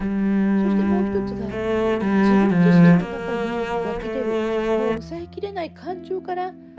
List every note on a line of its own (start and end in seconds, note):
0.00 1.50 G3
1.51 2.01 A3
2.01 2.50 G3
2.50 3.00 F3
3.00 4.00 A#3
4.01 4.97 A3